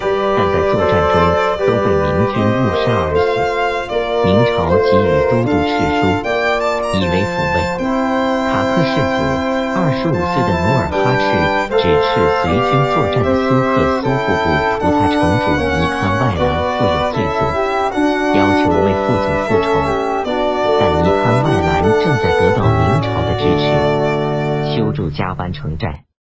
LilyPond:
<<
  \new Staff \with { instrumentName = "violin" } { \time 4/4 \tempo 4 = 77 d''2. dis''4 | f''4 d''4 c''4 f''4 | g''8 a''16 ais''16 a''4 g''2~ | g''4 a''4 g''4 f''4~ |
f''4 e''4 g''4 fis''4~ | fis''4 d''4 e''4 fis''4 | e''2 d''4 e''8 fis''16 g''16 | fis''4 e''8 d''2~ d''8 | }
  \new Staff \with { instrumentName = "flute" } { \time 4/4 b'4 c''4 b'4 c''4~ | c''4 ais'4 c''8 ais'8 a'4 | d''4 c''2.~ | c''2 b'4 c''4 |
d''4 c''4 a'4. b'8 | cis''4 b'4 a'8 g'8 fis'4 | b'4 a'8 g'8 fis'4 b'8 g'8 | a'4 g'8 fis'2~ fis'8 | }
  \new Staff \with { instrumentName = "trombone" } { \time 4/4 g'4 a'4 g'2 | f'1~ | f'2 e'2~ | e'4 f'8 e'8 d'4 a'4 |
g'2 e'4 d'4 | cis'4 fis'4 e'4 d'4~ | d'4 cis'4 d'2~ | d'8 b8 cis'4 a2 | }
  \new Staff \with { instrumentName = "tuba" } { \time 4/4 g4 fis4 g4 c'8 ais8 | a4 ais4 a4 d'4 | ais4 f4 c'2~ | c'4 f4 g4 a4 |
b4 c'4 cis'4 d'4 | ais4 b4 cis'4 d'4 | g4 a4 b8 a8 g8 e8 | a4 a,4 d2 | }
>>